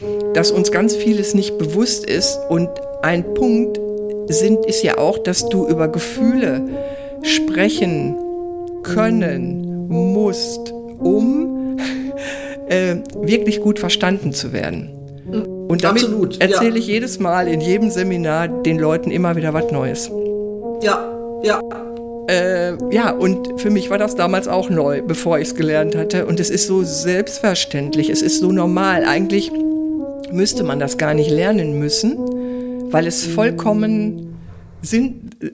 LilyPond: \new Staff \with { instrumentName = "tuba" } { \time 4/4 \tempo 4 = 56 gis2 cis'4 gis4 | a4 ais8. c'8 cis'8 dis'8 f'8.~ | f'16 f4 ais4 c'4 cis'8.~ | cis'16 gis4 cis4 fis4.~ fis16~ |
fis16 ais4 b4 ais8 gis8 ais8.~ | ais4~ ais16 b2~ b8. | gis4 cis'4 dis'4 e'8 dis'8 | cis'8 b8 a4 b4 e4 | }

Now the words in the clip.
dass uns ganz vieles nicht bewusst ist. Und ein Punkt sind, ist ja auch, dass du über Gefühle sprechen können musst, um äh, wirklich gut verstanden zu werden. Und damit Absolut, erzähle ja. ich jedes Mal in jedem Seminar den Leuten immer wieder was Neues. Ja, ja. Äh, ja, und für mich war das damals auch neu, bevor ich es gelernt hatte. Und es ist so selbstverständlich, es ist so normal. Eigentlich müsste man das gar nicht lernen müssen, weil es vollkommen Sinn,